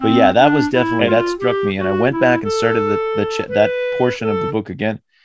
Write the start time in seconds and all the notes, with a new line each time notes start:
0.00 C4
0.37 D4
0.71 E4
1.04 F4
1.38 G4
1.78 F#4
2.09 E4
2.42 A4
3.48 B4
4.20 A4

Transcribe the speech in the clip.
but yeah, that was definitely and, that struck me. And I went back and started the the ch- that portion of the book again